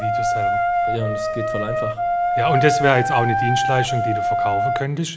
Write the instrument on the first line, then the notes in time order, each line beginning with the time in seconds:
flute
0.00 F5
0.97 D#5
1.95 F5
2.89 G5
3.87 F5